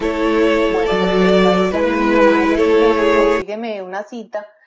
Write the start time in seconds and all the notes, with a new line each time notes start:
0.00 A3 E4 A4 C#5
0.85 F#3 F#4 D5
1.71 G#3 E4 B4
2.57 A3 A4 C#5
2.98 G#4